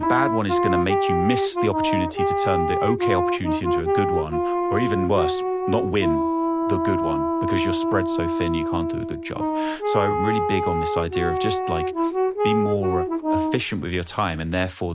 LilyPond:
\new Staff \with { instrumentName = "saxophone" } { \time 4/4 \tempo 4 = 141 e'4 f'4 g'4. f'8 | dis'4 g'2 f'4 | dis'8 f'8 g'4 f'2 | fis'2 e'2~ |
e'1~ | e'2 dis'4 gis'4~ | gis'2 fis'2 | e'8 fis'8 gis'4 fis'8. e'16 dis'4 | }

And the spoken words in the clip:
bad one is going to make you miss the opportunity to turn the okay opportunity into a good one, or even worse, not win the good one because you're spread so thin, you can't do a good job. So I'm really big on this idea of just like be more efficient with your time and therefore